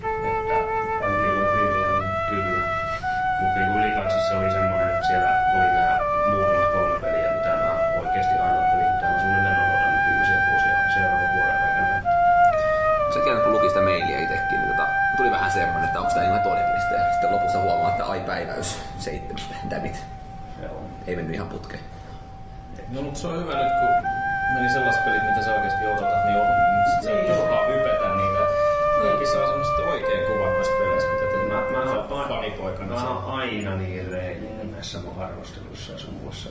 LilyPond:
\new Staff \with { instrumentName = "flute" } { \time 4/4 \tempo 4 = 60 a'4 d''4 e''4 fis''4 | e''4 fis''4 d''4 e''4 | fis''4 g''2. | f''8 dis''8 d''4 g''2 |
f''2 g''2~ | g''2.~ g''8 f''8 | g''2 f''4 dis''4 | d''2 c''2 | }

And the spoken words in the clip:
että Tai niin grilliä, niin Kyllä. Mutta niinku ylipäänsä se oli semmoinen, että siellä oli nämä muutamat kolme peliä, mitä mä oikeasti ainoat pelit, mitä mä suunnilleen odotan nyt viimeisiä vuosia seuraavan vuoden aikana. Että Se kerran kun luki sitä mailia itsekin, niin tota, tuli vähän semmonen, että onko tämä ihan todellista. Ja sitten lopussa huomaa, että ai päiväys seitsemästä. Dammit. se on. Ei mennyt ihan putkeen. No mutta se on hyvä nyt, kun meni sellaiset pelit, mitä sä oikeasti odotat, niin ohi. Nyt sit sä turhaa hypetä niitä. Kaikki saa semmoista oikein kuvan noista peleistä, mutta et, Mä, mä, sä oon fanipoikana. mä se- oon aina niin reilinen näissä mun arvosteluissa ja sun muassa.